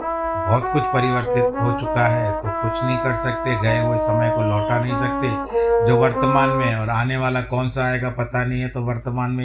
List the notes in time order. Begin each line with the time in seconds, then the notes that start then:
0.00 E4
0.61 F#4
1.24 B3
1.52 C#4
1.82 D#4
2.45 E4
3.65 D#4
4.86 C#4
5.50 A#3
6.13 C4